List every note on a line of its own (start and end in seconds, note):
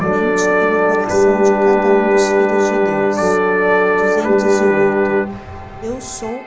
0.00 1.06 F#3
0.00 5.29 D4
0.00 1.08 A4
0.00 1.05 D5
1.09 3.19 G3
1.09 3.19 G4
1.09 3.16 B4
3.16 4.24 F#3
3.16 4.24 A4
3.16 4.21 D5
4.23 5.29 G3
4.23 5.30 G4
4.23 5.29 B4